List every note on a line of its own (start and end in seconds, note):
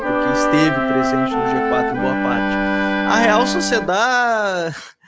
0.00 0.66 B3
0.00 0.65 D4
0.00 1.29 G4
0.00 0.64 D5
0.64 1.30 C4
0.64 1.94 C4
0.64 1.28 E5
1.30 1.95 A3
1.30 1.92 A4
1.30 1.94 F#5
1.92 3.89 G3
1.92 3.87 D4
1.92 3.86 B4
1.92 3.87 G5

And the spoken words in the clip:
Porque esteve presente no G4 em boa parte. A Real Sociedade,